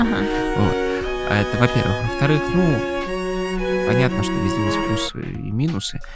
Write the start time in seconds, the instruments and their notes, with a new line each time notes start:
0.00 cello D#4, viola F#4, violin A#4 F#5
0.53 cello C#4
1.02 cello B3, violin D#5 G#5
2.04 cello C#4, viola F4, violin C#5
3.05 cello F#3, viola F#4, violin A#5
3.58 violin B4 G#5
4.08 viola E4, violin C#5 A#5
4.57 cello G#3
4.86 cello A#3